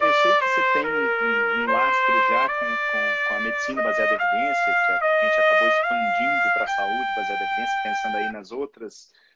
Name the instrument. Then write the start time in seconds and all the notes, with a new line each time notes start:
trumpet
0.00 D5
0.41 C5
0.83 A#4
1.67 C5
2.47 D5
3.76 D#5
4.19 F5
5.01 D#5
5.82 F5
6.67 G5